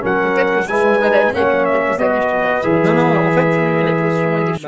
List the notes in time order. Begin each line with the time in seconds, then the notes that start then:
0.00 F#3 C#4 A#4 F#5
0.67 G#3 E4 B4 G#5
1.00 D#4
1.33 A#3 C#4 C#5 F#5
1.64 E5
1.97 B3 F#4 B4 D#5
2.63 E3 G#4 E5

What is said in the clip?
peut-être que je changerai d'avis et que dans quelques années je te dirai Fibre, Non, non, en fait, plus euh, des potions et des chevaux.